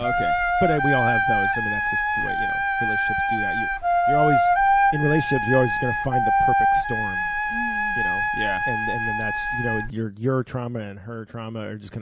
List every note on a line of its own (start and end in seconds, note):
0.02 0.78 F5
0.78 1.53 G5
1.53 2.27 G#5
2.27 3.79 G5
3.81 4.55 F5
4.55 4.91 G5
4.91 6.05 G#5
6.10 6.82 G5
6.82 9.86 G#5